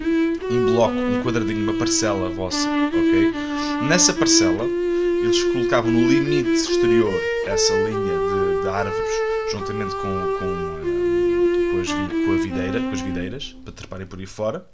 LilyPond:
\new Staff \with { instrumentName = "viola" } { \time 4/4 \tempo 4 = 144 e'4 fis'4 b4 e'4~ | e'2 d'4 e'4 | d'2 e'4 f'4~ | f'2 e'4 f'8 e'8 |
f'4 ais'4 a'4 g'4~ | g'4 a'2 g'4~ | g'2 f'2~ | f'8 d'8 e'4 c'2 | }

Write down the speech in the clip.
um bloco, um quadradinho, uma parcela vossa, ok? Nessa parcela, eles colocavam no limite exterior essa linha de, de árvores juntamente com, com, um, com, as vi, com, a videira, com as videiras para treparem por aí fora.